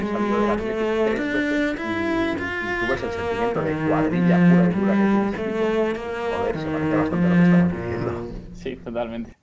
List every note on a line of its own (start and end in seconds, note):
0.00 0.59 G#3
0.59 1.16 A3
1.16 1.76 D4
1.77 2.36 E4
2.38 2.98 F4
2.98 3.55 A#3
3.55 4.10 D#3
4.10 4.70 F3
4.73 5.32 G3
5.36 5.95 A3
5.95 6.54 A#3
6.54 7.11 D#3
7.11 7.70 F3
7.71 8.30 A#2